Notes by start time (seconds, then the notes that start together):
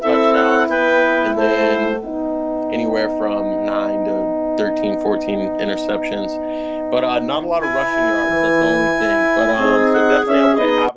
0.00 C4 E4 A4 E5
0.34 F#5
0.67 B3 B4 G5
1.34 A3 C5 F#5
1.99 B3 D#4 B4
7.59 E4 G#5
8.29 E3
8.97 E4
9.57 C4 D#4 G#4
9.92 F#5
10.26 C#4 E5
10.55 B3 D#4 D#5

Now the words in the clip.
touchdowns and then anywhere from 9 to 13, 14 interceptions. But uh, not a lot of rushing yards. That's the only thing. But um, so definitely I wouldn't have